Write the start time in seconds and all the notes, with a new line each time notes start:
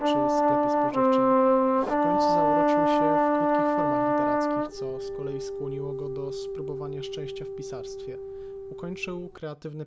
0.00 D4
0.92 C4
1.88 D4
4.69 G4